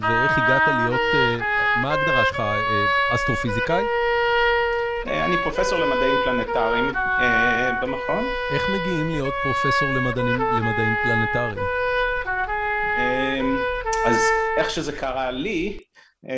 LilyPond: \new Staff \with { instrumentName = "oboe" } { \time 4/4 \tempo 4 = 130 dis'2 ais'4 gis'4 | c''4 cis''2~ cis''8 b'8 | ais'2. cis''4 | b'2 ais'4 fis'4~ |
fis'4 b'2. | cis''2 b'8 a'8 gis'4~ | gis'4 b'4. fis'8 gis'4~ | gis'4 b'4 a'2 | }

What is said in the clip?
ואיך הגעת להיות, מה ההגדרה שלך, אסטרופיזיקאי? אני פרופסור למדעים פלנטריים במכון. איך מגיעים להיות פרופסור למדעים, למדעים פלנטריים? אז איך שזה קרה לי,